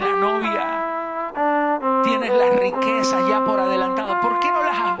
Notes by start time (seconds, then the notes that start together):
0.00 G4
0.43 E4
1.35 D4
1.80 C4
2.26 B3
2.74 C4
4.07 F4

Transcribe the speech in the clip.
la novia. Tienes las riquezas ya por adelantado. ¿Por qué no las has